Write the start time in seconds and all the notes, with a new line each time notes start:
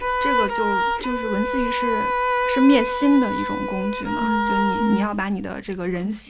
0.00 B4
0.49 A#4
1.02 B4
4.04 A#4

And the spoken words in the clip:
这个就就是文字狱是是灭心的一种工具嘛，就你你要把你的这个人